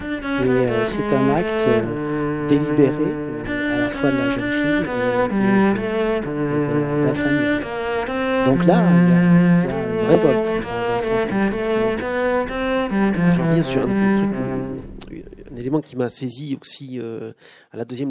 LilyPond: \new Staff \with { instrumentName = "cello" } { \time 4/4 \tempo 4 = 130 d'8 cis'8 b8 a8 gis4 a4 | d2.~ d8 d'8~ | d'8 cis'4 d'4 b4 g8~ | g8 a4 d2 d'8~ |
d'8 ais4 c'4 f4.~ | f4 a2 ais4 | a8 g8 a4 b4 c'4 | g8 f8 e8 c8 g4 c4 | }